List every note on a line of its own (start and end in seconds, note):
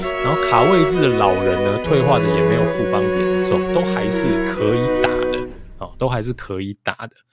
0.00 0.93 A#3
0.00 1.82 F#4
0.00 0.91 C#5
0.00 0.92 E5
0.91 1.84 B3
0.91 3.64 B4
0.91 1.84 D#5
1.83 2.74 E3
1.83 2.73 G#4
1.83 4.54 C#5
2.73 4.56 F#3
2.73 4.09 F#4
3.66 4.56 A#4
4.11 4.56 E4
4.54 5.49 B2
4.54 5.48 D#4
4.54 5.47 F#4
4.54 5.45 B4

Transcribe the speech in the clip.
然后卡位置的老人呢，退化的也没有富邦严重，都还是可以打的。哦，都还是可以打的